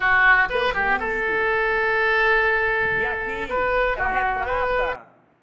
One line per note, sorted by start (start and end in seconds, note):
0.00 0.48 F#4
0.49 0.74 B4
0.74 0.98 G4
0.99 3.47 A4
3.49 3.97 B4
3.97 4.46 F#4
4.46 4.96 B4